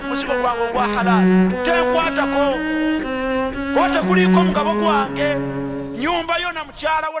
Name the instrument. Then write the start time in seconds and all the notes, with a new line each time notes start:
cello
0.00 C#4
0.26 B3
0.50 A#3
0.76 G#3
1.00 F#3
1.50 B3
2.03 C#4
2.51 D#4
3.02 C4
3.53 C#4
4.01 F#3
4.54 G#3
5.04 C#3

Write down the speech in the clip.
mu muzigo gwange ogwa halaali tenkwatako. Kuba tekuliiko mugabo gwange nyumba yo na mukyalawo